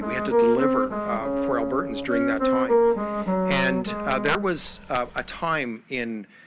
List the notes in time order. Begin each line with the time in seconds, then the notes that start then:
0.00 G#3
0.29 A#3
0.57 C4
0.90 G#3
1.18 C#3
2.07 C#4
2.39 C4
2.67 A#3
2.95 G#3
3.25 F#3
3.84 G#3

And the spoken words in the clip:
We had to deliver uh, for Albertans during that time. And uh, there was uh, a time in